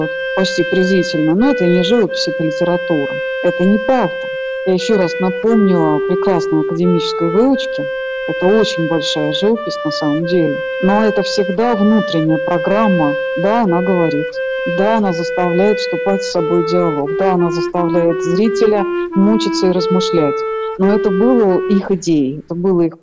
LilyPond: \new Staff \with { instrumentName = "clarinet" } { \time 4/4 \tempo 4 = 88 c''2 b'4 c''4~ | c''2. b'4 | g'2 a'4 c''4~ | c''2 d''4 c''4~ |
c''4 d''4 c''2 | b'4 c''4 b'2 | a'4 g'8 f'8 e'8 fis'8 g'8 f'8 | e'4 a'4. g'4 fis'8 | }